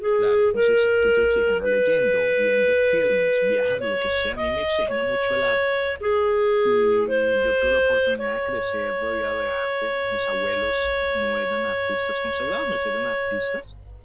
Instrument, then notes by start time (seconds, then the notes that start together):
clarinet
0.00 G#4
0.53 A#4
1.62 B4
3.80 C#5
4.35 D#5
4.88 C#5
6.00 G#4
7.08 C5
8.18 C#5